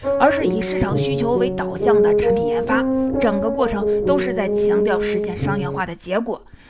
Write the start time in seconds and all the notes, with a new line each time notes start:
0.03 C#4
0.43 F#3
0.90 C#3
1.33 F#3
1.81 G#3
2.22 A#3
2.68 C4
3.13 C#4
3.58 A#3
3.79 G#3
4.04 F#3
4.45 G#3
5.41 C#3